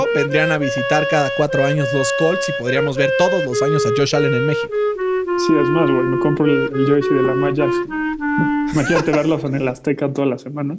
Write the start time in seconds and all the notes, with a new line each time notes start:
0.00 A#4
0.28 C5
0.59 C#5
1.48 C5
1.76 C#5
2.65 C5
2.74 A#4
2.95 C5
3.49 G#4
4.11 A#4
4.69 G#4
4.95 F#4
5.25 F4
6.41 A#4
6.71 G#4
6.97 F#4
7.56 F4
7.86 D#4
8.17 D4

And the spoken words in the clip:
Sí, sí. Vendrían a visitar cada cuatro años los Colts y podríamos ver todos los años a Josh Allen en México. Sí, es más, güey. Me compro el, el, jersey de la Mike Jackson. Imagínate verlos en el Azteca toda la semana.